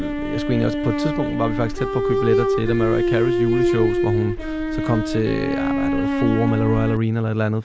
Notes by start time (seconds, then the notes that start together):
0.00 D4
1.76 G4
2.63 F4
4.38 D#4
5.23 C#4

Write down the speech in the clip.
jeg skulle egentlig også på et tidspunkt, var vi faktisk tæt på at købe billetter til et af Mariah Carey's juleshows, hvor hun så kom til, ja, hvad er det, Forum eller Royal Arena eller et eller andet